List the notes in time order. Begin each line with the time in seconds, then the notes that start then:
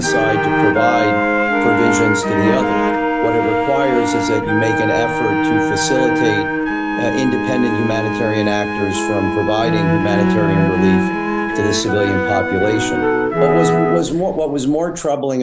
0.00 D#3 D#4 G4 G5
0.74 G#3 C5 F5
1.47 D4 A#4
2.22 G3 D#4 D#5
2.58 G#3 F5
2.94 A#3
3.72 D4
4.43 D#3 D#4 G5
6.64 G#3 B4 G#5
8.90 E4
9.63 E3
10.02 F#3
10.38 E3
10.71 F#3
11.12 G#3
11.50 A3
11.84 B3 F#5
12.58 B2 D#4
12.98 A4
13.30 E3 B3 G#4 E5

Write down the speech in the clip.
side to provide provisions to the other. What it requires is that you make an effort to facilitate uh, independent humanitarian actors from providing humanitarian relief to the civilian population. But was was more, what was more troubling